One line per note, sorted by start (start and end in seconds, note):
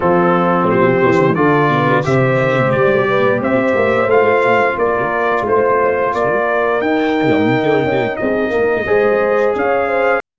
0.00 1.03 F3
0.00 1.34 C4
0.00 0.66 F4
0.00 0.68 A4
0.69 1.36 G4
0.69 1.35 C5
1.03 1.36 E3
1.35 2.04 D3
1.35 2.03 F4
1.35 1.70 A4
1.35 2.03 D5
1.73 2.07 B4
2.03 2.74 C3
2.03 4.07 G4
2.03 3.08 C5
2.03 2.71 E5
2.71 3.40 G3
2.71 3.39 D5
3.08 3.42 B4
3.40 3.74 C4
3.40 4.77 C5
3.40 4.10 E5
3.75 4.07 A#3
4.07 4.75 A3
4.07 6.82 F4
4.07 4.78 F5
4.77 5.45 A#3
4.77 5.45 A#4
4.77 5.46 D5
5.45 6.13 A3
5.45 6.14 C5
6.13 6.81 A#3
6.13 8.19 A#4
6.13 6.81 D5
6.81 7.83 D#4
6.81 8.86 D#4
6.81 8.16 G5
7.84 8.18 C#4
8.16 8.50 C4
8.16 8.49 G#4
8.16 9.52 D#5
8.49 8.84 A#3
8.49 8.83 A#4
8.85 9.53 G#3
8.85 10.20 G#4
8.85 9.57 C5
9.55 10.20 C#4
9.55 9.88 C#5
9.55 10.20 F5
9.88 10.20 C5